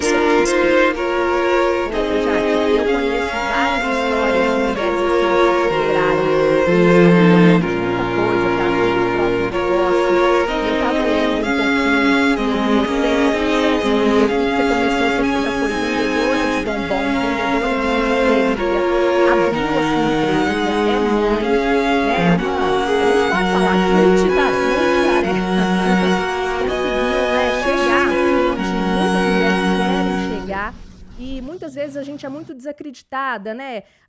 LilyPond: <<
  \new Staff \with { instrumentName = "violin" } { \time 4/4 \tempo 4 = 63 ais'8 c''8 cis''4 dis''4 f''4~ | f''4 cis''4 c''2 | ais'2 cis''4 dis''4 | f''4 dis''2 f''4 |
gis''4. f''2 cis''8~ | cis''8 fis''2 f''4 fis''8~ | fis''4. gis''4 fis''4. | gis''2 fis''2 | }
  \new Staff \with { instrumentName = "violin" } { \time 4/4 f'4 ais'4 gis'4. ais'8 | c''4 ais'2 a'4 | f'2 ais'4. gis'8~ | gis'1~ |
gis'2 ais'8 c''4 ais'8~ | ais'4. gis'2 fis'8 | gis'8 ais'4 b'4 ais'4. | dis''4 cis''8 b'8 ais'2 | }
  \new Staff \with { instrumentName = "viola" } { \time 4/4 d'8 dis'8 f'4 dis'4 cis'4 | c'4 f'4 fis'4 f'8 dis'8 | cis'2 f'4 dis'4 | cis'4 c'8 cis'8 dis'8 c'8 cis'4~ |
cis'8 dis'4 cis'4 c'4 f'8~ | f'8 dis'2 cis'4.~ | cis'8 fis'4. f'8 fis'4.~ | fis'4 f'4 cis'2 | }
  \new Staff \with { instrumentName = "cello" } { \time 4/4 ais2 c'4 cis'4 | a4 ais4 dis4 f4 | ais,2 ais4 c'4 | cis'4 gis8 ais8 c'8 gis8 cis'4~ |
cis'8 c'4 cis'4 a4 ais8~ | ais8 dis4 gis4 cis'8. f16 ais8~ | ais8 fis4 cis'4 fis4 ais8 | b4 cis'4 fis2 | }
>>